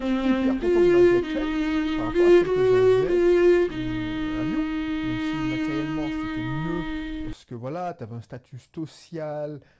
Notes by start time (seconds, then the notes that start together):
0.00 C4
0.62 F4
1.22 D#4
2.13 F4
2.44 F#4
3.07 F4
3.70 D#4